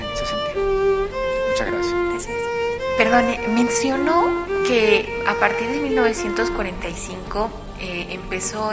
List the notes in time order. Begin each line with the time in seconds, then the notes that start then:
0.00 D5
0.54 G4
1.11 C5
1.65 F4
2.26 A#4
2.78 C5
3.35 A#4
3.93 F4
4.47 G4
4.75 A4
5.06 A#4
5.88 A4
6.15 F4